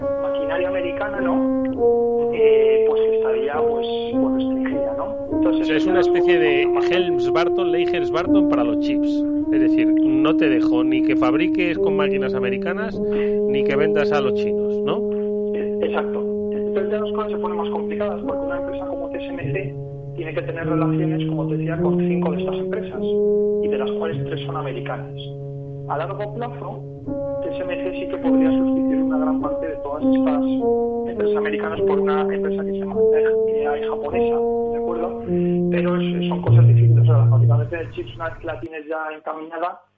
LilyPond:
\new Staff \with { instrumentName = "tuba" } { \time 4/4 \tempo 4 = 51 cis'4 c'8 ais8 a4 ais8 c'8 | cis'8 dis'8 f'2 d'4 | dis'2 g4 gis4~ | gis2.~ gis8 cis'8~ |
cis'8 cis4 dis4 f8 fis8 gis8~ | gis8 cis2~ cis8 cis'4 | c'4 cis'8 c'8 ais8 gis8 g4 | a4 ais4 f4 ais,4 | }